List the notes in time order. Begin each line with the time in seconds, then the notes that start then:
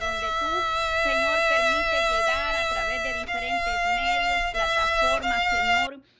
0.00 E5
3.27 F5
4.53 E5
5.22 F5